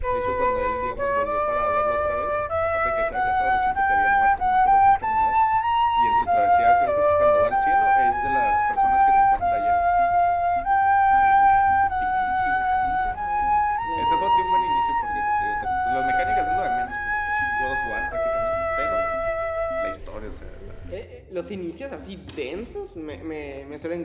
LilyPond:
\new Staff \with { instrumentName = "flute" } { \time 4/4 \tempo 4 = 96 b'4. cis''8 d''2 | e''4 fis''4 g''4 fis''8 g''8 | a''4 ais''4 f''4 d''4 | g''4 gis''4 g''4 f''4~ |
f''4 g''2 fis''4~ | fis''4 gis''4 ais''2 | gis''4 fis''2 gis''4~ | gis''4 e''2. | }